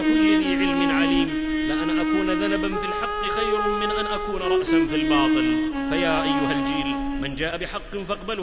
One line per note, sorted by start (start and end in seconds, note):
0.00 0.42 D#4
0.42 1.26 C#4
1.27 2.71 D#4
2.71 4.40 G#4
4.42 4.63 F#4
4.67 4.87 E4
4.87 5.71 D#4
5.71 7.40 C#4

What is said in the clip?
كل ذي علم عليم. لأن أكون ذنبا في الحق خير من أن أكون راسا في الباطل. فيا أيها الجيل من جاء بحق فاقبله